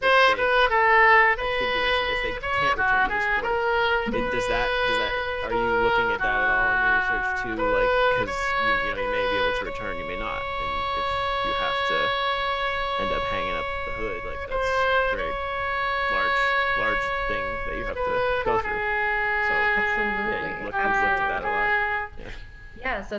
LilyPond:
\new Staff \with { instrumentName = "oboe" } { \time 4/4 \tempo 4 = 87 c''8 b'8 a'4 b'4. cis''8 | fis'8 gis'8 ais'4 b'2 | ais'4 fis'2 b'4 | cis''4 b'4 cis''2~ |
cis''1~ | cis''4 c''4 cis''2~ | cis''2 b'8. a'16 gis'4~ | gis'2 g'4 gis'4 | }